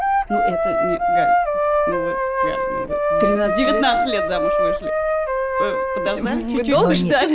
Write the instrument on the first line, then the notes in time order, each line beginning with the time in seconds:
flute
0.00 G5
0.29 F5
0.50 E5
0.98 F5
1.45 D5
1.91 C5
2.89 D5
3.35 D#5
3.83 F5
4.06 D#5
4.31 D5
4.80 D#5
5.26 C5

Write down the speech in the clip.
Ну, это не... Галь, ну вы... Галь, ну вы... 13 19 лет, лет замуж вышли. Подождали чуть-чуть. Вы долго ждали?